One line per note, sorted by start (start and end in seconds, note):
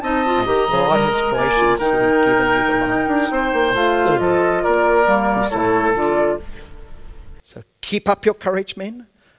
0.00 0.45 C4
0.00 0.24 D#4
0.00 1.34 D#5
0.00 0.44 A5
0.25 0.45 F4
0.45 0.68 D#3
0.45 0.67 G4
0.45 1.33 A#5
0.69 0.90 F3
0.69 0.89 G#4
0.89 1.10 G3
0.89 1.54 A#4
1.10 1.32 G#3
1.33 1.79 A#3
1.33 1.77 D5
1.33 1.77 G#5
1.56 1.78 F4
1.77 2.86 D#3
1.77 3.74 D#4
1.77 3.31 A#4
1.77 3.75 G5
2.86 3.07 D#4
3.07 3.29 D4
3.31 3.52 C4
3.31 4.20 C5
3.52 3.73 A#3
3.73 4.17 A3
3.73 5.04 F4
3.73 4.19 F5
4.19 4.63 F3
4.19 4.63 A4
4.19 4.63 D#5
4.63 5.06 A#3
4.63 5.50 A#4
4.63 5.49 D5
5.04 5.50 G3
5.04 5.48 A#3
5.49 5.95 A3
5.49 5.94 E4
5.49 6.38 A4
5.49 5.93 C#5
5.94 6.38 D3
5.94 6.38 F4
5.94 6.40 D5